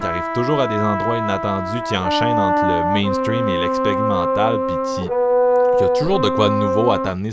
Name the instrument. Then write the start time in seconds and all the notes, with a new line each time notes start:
trombone
0.00 E4
2.02 D4
3.02 C4
5.07 B3
6.10 C4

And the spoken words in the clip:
qui arrive toujours à des endroits inattendus, qui enchaîne entre le mainstream et l'expérimental, puis qui il y a toujours de quoi de nouveau à t'amener